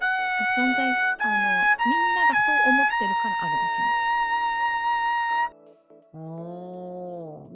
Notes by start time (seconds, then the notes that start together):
0.00 F#5
1.18 G#5
1.78 A#5
2.33 G#5
2.90 A#5